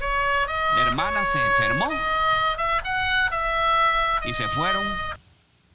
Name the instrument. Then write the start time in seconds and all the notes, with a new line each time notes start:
oboe
0.00 C#5
0.47 D#5
0.97 C#5
1.89 D#5
2.57 E5
2.84 F#5
3.31 E5
4.21 D#5